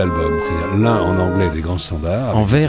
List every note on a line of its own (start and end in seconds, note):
0.00 0.78 G#3
0.00 0.38 C4
0.00 1.55 G#4
0.00 0.78 C5
0.43 0.81 C#4
0.78 1.54 D#3
0.78 1.57 D#4
0.78 1.57 A#4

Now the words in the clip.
album, c'est-à-dire l'un en anglais des grands standards. En avec vers